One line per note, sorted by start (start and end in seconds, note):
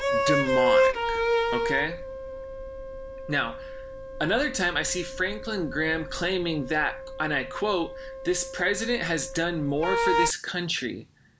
0.00 0.46 C#5
0.46 0.93 C5
0.94 1.87 A#4
1.87 9.83 C5
9.83 10.30 A#4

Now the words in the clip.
demonic. Okay? Now, another time I see Franklin Graham claiming that, and I quote, this president has done more for this country